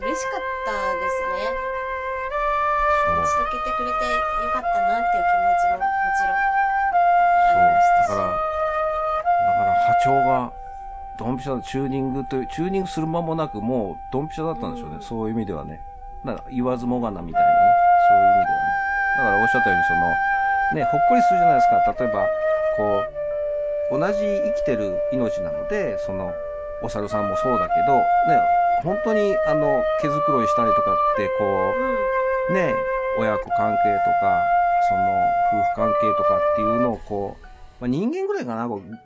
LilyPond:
\new Staff \with { instrumentName = "flute" } { \time 4/4 \tempo 4 = 52 c''2 d''4 dis''4 | f''4 g''4 f''4 dis''4 | f''4 g''2.~ | g''2. f''4 |
g''2 f''4 dis''4 | d''2.~ d''8 dis''8 | f''4 dis''4 d''4 c''4~ | c''4 f''2 d''4 | }